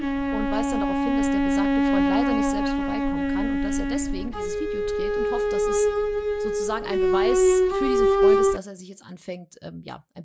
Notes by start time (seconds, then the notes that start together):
0.00 C#4
4.32 G#4
6.89 F#4
7.70 G4